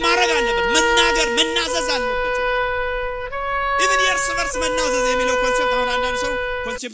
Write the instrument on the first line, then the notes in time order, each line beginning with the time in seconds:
oboe
0.00 A#4
1.66 B4
3.30 C#5
4.53 B4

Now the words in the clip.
ማድረግ አለበት መናገር መናዘዝ አለበት ይላል። even የእርስ በርስ መናዘዝ የሚለው concept አሁን አንዳንድ ሰው concept